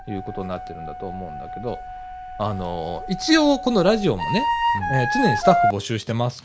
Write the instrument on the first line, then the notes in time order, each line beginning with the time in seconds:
flute
0.00 F#5
4.19 A#5
4.80 G#5
5.42 F5